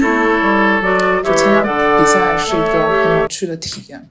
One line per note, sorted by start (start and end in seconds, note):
0.00 0.42 A3
0.00 0.82 E4
0.00 1.23 A4
0.00 0.82 C#5
0.42 0.81 G3
0.81 1.22 F#3
0.81 1.22 F#4
0.81 1.23 D5
1.22 1.66 E3
1.22 1.64 G4
1.22 1.63 C#5
1.22 1.64 E5
1.63 2.46 D3
1.63 2.87 A4
1.63 2.45 D5
1.63 2.46 F#5
2.46 3.27 A3
2.46 3.27 C#5
2.46 3.27 E5
2.88 3.27 G4